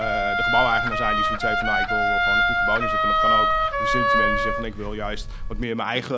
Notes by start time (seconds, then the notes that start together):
0.00 F5
0.90 D#5
1.40 F5
1.64 F#5
1.87 F5
2.79 D#5
3.71 C#5